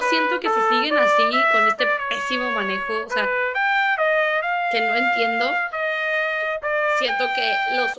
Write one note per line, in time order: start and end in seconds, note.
0.00 0.43 B4
0.44 0.88 A4
0.89 1.32 D5
1.32 1.76 E5
1.78 1.98 D5
1.98 3.08 C#5
3.10 3.54 B4
3.54 3.97 G5
3.97 4.41 D#5
4.41 5.72 F5
5.72 6.60 D#5
6.62 7.06 D5
7.07 7.94 G5